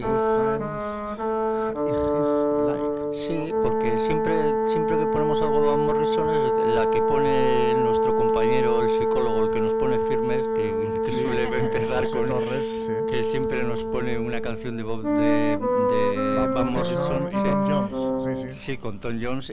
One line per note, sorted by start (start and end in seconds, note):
0.02 0.58 A3
0.58 1.16 G#3
1.17 1.73 A3
1.73 3.46 D3
3.47 15.01 A3
15.02 15.59 D4
15.59 16.14 B3
16.14 16.71 C4
16.74 17.31 F3
17.31 17.88 G3
17.88 18.46 C3